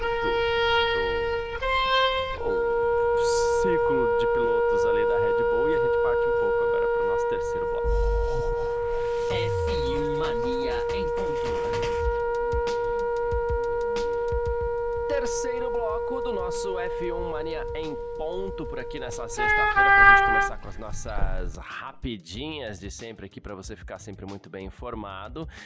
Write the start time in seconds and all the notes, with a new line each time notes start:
0.00 A#4
1.61 C5
2.38 A#4
19.37 G#4
19.74 G4